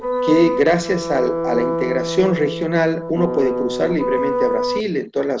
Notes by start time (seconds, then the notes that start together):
0.00 B3
0.64 E3
3.12 B2
3.97 B3